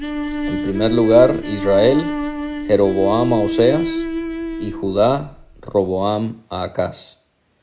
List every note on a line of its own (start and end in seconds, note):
0.00 0.71 D4
0.74 1.42 E4
1.42 2.83 D4
2.83 4.98 E4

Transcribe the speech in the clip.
en primer lugar, Israel, Jeroboam a Oseas y Judá, Roboam a Acaz.